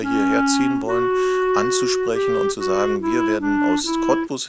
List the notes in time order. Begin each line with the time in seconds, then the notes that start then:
0.00 C#4
0.85 F#4
2.11 G4
2.57 F#4
2.98 E4
3.39 D4
3.83 E4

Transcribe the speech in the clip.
hierher ziehen wollen, anzusprechen und zu sagen, wir werden aus Cottbus